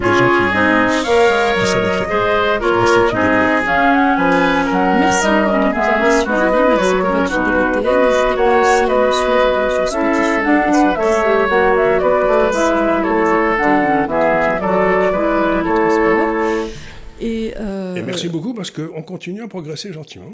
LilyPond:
<<
  \new Staff \with { instrumentName = "flute" } { \time 4/4 \tempo 4 = 115 cis''4 dis''4 f''4 dis''4~ | dis''4 cis''4 dis''4 f''8 fis''8 | gis''4 fis''4 dis''4 e''4 | dis''4 cis''4 b'4 dis''4 |
fis''4 dis''2 e''4 | fis''4 e''4 fis''8 e''8 d''4 | e''4 cis''4 fis''4 e''4 | d''2 cis''2 | }
  \new Staff \with { instrumentName = "oboe" } { \time 4/4 gis'2 cis''2 | c''4 ais'4 gis'2 | b'4 ais'2 gis'4 | fis'8 b'4 ais'8 fis'4 b'4 |
cis''4 b'2 a'4~ | a'8 b'8 cis''2 b'4~ | b'4 a'2 gis'4 | a'4 b'4 a'2 | }
  \new Staff \with { instrumentName = "clarinet" } { \time 4/4 f'4 dis'4 ais'2 | gis'4 f'4 dis'4 cis'4~ | cis'2 dis'8 cis'8 b8 cis'8 | dis'16 e'16 dis'16 e'16 fis'8 cis'8 dis'4 fis'4~ |
fis'2. e'4 | d'4 a'8 g'8 fis'2 | e'2 d'8 cis'8 b4 | fis'4 e'2. | }
  \new Staff \with { instrumentName = "bassoon" } { \time 4/4 cis'4 c'4 ais8 gis8 fis4 | gis4 ais4 c'4 cis'4 | f4 fis4 g4 gis8 ais8 | b4 fis4 b,4 b4 |
ais4 b2 cis'4 | d'4 a4 ais4 b8 a8 | gis4 a4 d4 e4 | fis4 gis4 a2 | }
>>